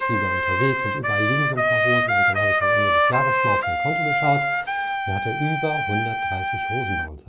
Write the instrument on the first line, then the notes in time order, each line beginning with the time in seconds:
trumpet
0.00 C5
1.02 D5
1.56 D#5
2.08 F5
2.35 D#5
2.61 D5
3.12 C5
3.61 F5
4.66 G5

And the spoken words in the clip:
viele unterwegs und überall liegen so ein paar Hosen und dann habe ich am Ende des Jahres mal auf sein Konto geschaut und da hat er über 130 Hosen bei uns